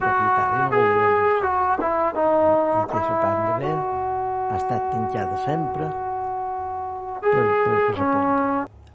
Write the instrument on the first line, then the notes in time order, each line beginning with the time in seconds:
trombone
0.00 F#4
0.71 G#4
1.42 F#4
1.80 E4
2.15 D#4
2.92 E4
3.61 F#4
7.22 G#4
7.96 C#4